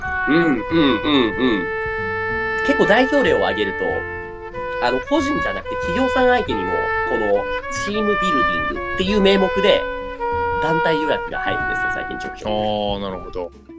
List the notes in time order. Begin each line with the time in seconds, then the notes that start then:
0.00 F#4
0.56 B4
1.12 A4
4.53 B4
5.05 C#5
5.64 B4
6.48 A4
7.34 B4
7.61 C#5
7.93 D5
8.74 C#5
9.06 B4
10.19 A#4
11.31 F#4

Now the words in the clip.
うん、うん、うん、うん。結構代表例を挙げると、あの、個人じゃなくて企業さん相手にも、このチームビルディングっていう名目で、団体予約が入るんですよ、最近ちょくちあょあ、なるほど。